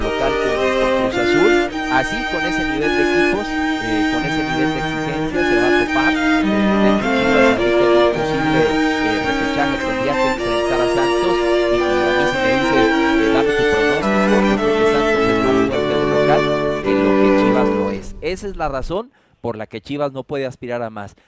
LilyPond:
<<
  \new Staff \with { instrumentName = "violin" } { \time 4/4 \tempo 4 = 107 dis''2 f''4 g''4~ | g''4 gis''4 g''2~ | g''4. gis''4 g''8 f''8 dis''8~ | dis''8 f''4 d''4 g''4.~ |
g''2 a''8 ais''4.~ | ais''4 g''2. | fis''4 e''8 fis''16 g''16 e''2 | d''2 b'2 | }
  \new Staff \with { instrumentName = "violin" } { \time 4/4 ais'4 c''4 ais'2~ | ais'1~ | ais'1~ | ais'8 c''4 ais'2~ ais'8~ |
ais'4. c''4 d''8 dis''8 d''8~ | d''2 c''8 ais'16 a'16 ais'8 a'8~ | a'4 b'4 a'4. g'8 | fis'2 d'2 | }
  \new Staff \with { instrumentName = "viola" } { \time 4/4 g'2 f'4 dis'4~ | dis'4 f'4 dis'2~ | dis'4. f'4 dis'4. | d'8 c'4 f'4 dis'4.~ |
dis'2~ dis'8 f'4.~ | f'2 dis'8 e'4. | d'2. cis'4 | a2 g4 a4 | }
  \new Staff \with { instrumentName = "cello" } { \time 4/4 dis'8 d'8 c'4 d'4 dis'4~ | dis'4 d'4 dis'4. dis8~ | dis4. d'4 dis'4 g8~ | g8 a4 ais4 dis4 dis'8~ |
dis'8 cis'4 c'4 ais4.~ | ais4 b4 c'4 cis'4 | d'4 g4 a4 a,4 | d2 g2 | }
>>